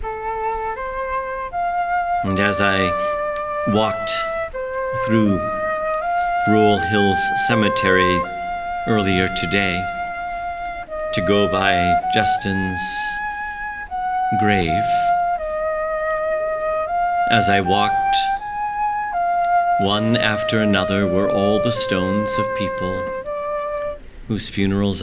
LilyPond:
\new Staff \with { instrumentName = "flute" } { \time 4/4 \tempo 4 = 80 a'4 c''4 f''4 d''4~ | d''4 e''4 c''4 dis''4 | f''4 g''4 c''4 f''4~ | f''2~ f''8 dis''4 f''8 |
fis''8 gis''2 fis''4 f''8~ | f''8 dis''2 f''4 g''8~ | g''8 gis''4 f''4 dis''4. | d''4 c''2 d''4 | }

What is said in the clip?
And as I walked through Rural Hills Cemetery earlier today to go by Justin's grave. As I walked, one after another were all the stones of people whose funerals